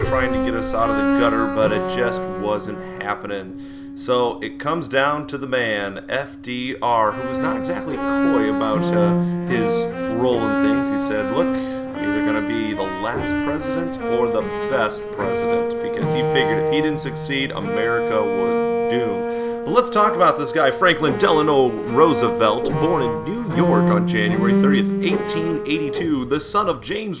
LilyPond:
\new Staff \with { instrumentName = "double bass" } { \time 4/4 \tempo 4 = 74 c'4 cis'4 fis2 | cis'1~ | cis'8. c'4 cis'4 f4 ais16~ | ais16 c'8 cis'4 c'4 d'4 dis'16~ |
dis'16 d'8 c'8 ais8 gis4 ais4 dis16~ | dis4.~ dis16 ais2~ ais16~ | ais2 gis4 ais4 | dis4 f4 g4 gis4 | }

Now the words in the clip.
trying to get us out of the gutter, but it just wasn't happening. So it comes down to the man, FDR, who was not exactly coy about uh, his role in things. He said, Look, I'm either going to be the last president or the best president, because he figured if he didn't succeed, America was doomed. But let's talk about this guy, Franklin Delano Roosevelt, born in New York on January 30th, 1882, the son of James